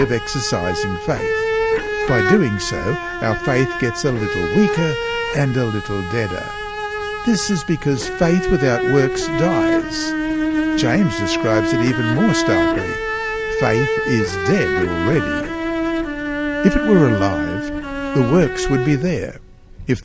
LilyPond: \new Staff \with { instrumentName = "cello" } { \time 4/4 \tempo 4 = 101 gis'2 a'4 gis'8 fis'8 | f'2. gis'4 | ais'4 gis'2.~ | gis'4. fis'2 e'8~ |
e'8 dis'2 e'4. | dis'8 e'4 a'2~ a'8 | g'8 fis'8 e'8 d'8 e'4 d'4~ | d'2 cis'4 fis'4 | }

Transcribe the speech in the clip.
of exercising faith. By doing so, our faith gets a little weaker and a little deader. This is because faith without works dies. James describes it even more starkly. Faith is dead already. If it were alive, the works would be there. If